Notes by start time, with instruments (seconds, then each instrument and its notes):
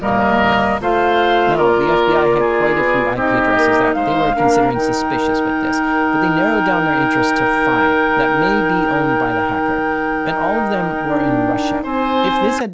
0.00 bassoon G3, clarinet A#3, oboe A#4, flute D#5
0.80 bassoon A3, clarinet F4, oboe C5, flute F5
1.56 bassoon A#3, oboe A#4, flute D5
2.39 oboe G#4
2.75 bassoon B3
3.14 bassoon C4, clarinet D#4, oboe G4, flute D#5
3.56 bassoon A#3
3.93 bassoon G#3, oboe C5, flute F5
4.33 bassoon A#3, clarinet D4, oboe A#4
4.73 bassoon D#3, clarinet D#4, flute G5
10.27 bassoon D#4
11.07 bassoon D4
11.83 bassoon C4, oboe C5, flute G#5